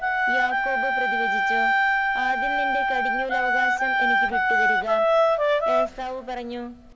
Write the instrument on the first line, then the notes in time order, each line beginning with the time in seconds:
clarinet
0.00 F#5
0.50 G5
3.28 F#5
3.78 G5
4.30 F#5
4.86 E5
5.38 D5
5.60 E5